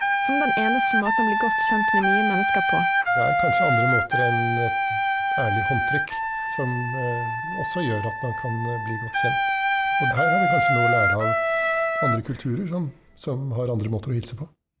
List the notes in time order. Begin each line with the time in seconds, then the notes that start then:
0.00 G5
1.04 A5
2.02 G5
3.05 F5
4.10 G5
6.08 A5
9.13 G5
10.16 F5
11.19 E5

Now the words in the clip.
som den eneste måten å bli godt kjent med nye mennesker på. Det er kanskje andre måter enn et ærlig håndtrykk som eh, også gjør at man kan eh, bli godt kjent. Og her har vi kanskje noe å lære av andre kulturer som, som har andre måter å hilse på.